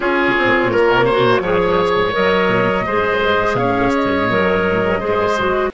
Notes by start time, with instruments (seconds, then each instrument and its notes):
0.00 bassoon C#4, clarinet F4, oboe G#4, flute C#5
0.37 bassoon C4
0.71 bassoon A#3, oboe A#4
1.05 clarinet F#4, oboe C5
1.40 bassoon F3, clarinet G#4, oboe C#5
2.12 bassoon F#3, clarinet A#4, flute D#5
2.86 bassoon G#3, clarinet G#4, oboe C5
3.55 bassoon C#4, oboe C#5, flute F5
3.94 flute D#5
4.29 bassoon F#3, clarinet A#4
4.99 bassoon G#3, clarinet G#4, oboe C5
5.37 clarinet F#4